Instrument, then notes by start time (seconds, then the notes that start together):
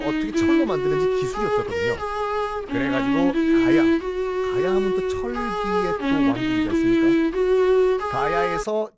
viola
0.00 D#4
0.33 E4
0.67 F#4
1.33 G#4
1.70 A#4
1.97 G#4
2.68 C#4
3.33 E4
4.00 F#4
5.34 G#4
5.99 C#4
6.35 D#4
6.70 E4
7.32 F#4
7.99 G#4